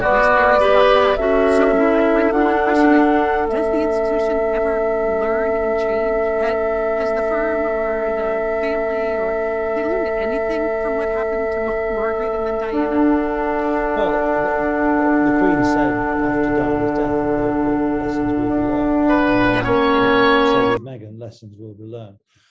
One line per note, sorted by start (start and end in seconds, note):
0.00 1.17 B3
0.00 0.60 B3
0.00 0.58 F#4
0.00 1.16 D5
0.60 1.17 G4
0.60 1.18 B4
1.16 2.31 C#4
1.16 1.75 F#4
1.16 19.06 A4
1.16 2.31 E5
1.75 2.33 E4
2.31 3.46 D4
2.31 3.48 D4
2.31 3.47 F#5
3.46 12.69 A3
3.46 12.71 C#4
3.46 12.70 E5
12.70 16.17 D4
12.70 19.62 D4
12.70 20.77 F#5
16.17 18.47 D3
18.47 19.62 D4
19.08 19.63 B4
19.62 20.77 A#3
19.62 20.77 C#4
19.62 20.77 C#5